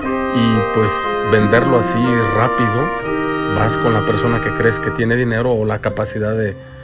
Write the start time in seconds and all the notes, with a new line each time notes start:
0.00 C4 G4 C5 D#5
0.53 A#3
1.02 G#3 F4
1.52 F3
2.01 A#3 A#4 D5
3.02 D#3 G4 D#5